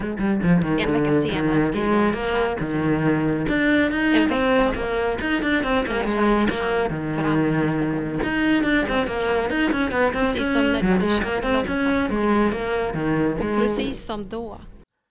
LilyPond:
\new Staff \with { instrumentName = "cello" } { \time 4/4 \tempo 4 = 139 gis8 g8 f8 dis8 d4 dis4 | gis4 ais4 dis2 | d'4 dis'4 c'4 ais4 | dis'8 d'8 c'8 ais8 gis4 ais4 |
dis2. dis'4 | d'8 c'8 ais4 dis'8 cis'8 b8 c'8 | cis'4 fis8 gis8 ais8 c'8 cis'4 | gis4 ais4 dis4 gis4 | }